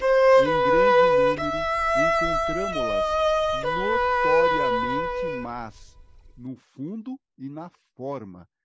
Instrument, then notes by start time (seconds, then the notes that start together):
violin
0.00 C5
0.45 B4
1.37 E5
2.72 D#5
3.63 B4